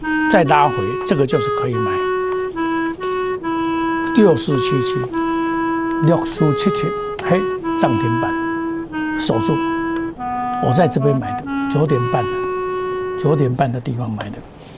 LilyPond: \new Staff \with { instrumentName = "clarinet" } { \time 4/4 \tempo 4 = 142 dis'4 fis'2 gis'4 | fis'2 e'4 fis'4 | e'2~ e'8 fis'4. | e'2. gis'4~ |
gis'4 fis'4 e'2~ | e'4 dis'4 e'2 | b2 a8 b8 cis'4 | fis'1 | }